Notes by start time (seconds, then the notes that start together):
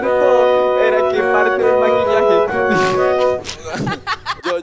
0.00 B3 F#4 B4 D#5
0.93 E5
1.14 A#3 C#5 F#5
1.60 B3 B4 D#5
1.83 A#3
2.02 G#3 G#4 E5
2.47 A#3 F#4 C#5 F#5
2.71 F#3
2.94 B3 D#5
3.15 B4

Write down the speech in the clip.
de todo era que parte del maquillaje. Yo,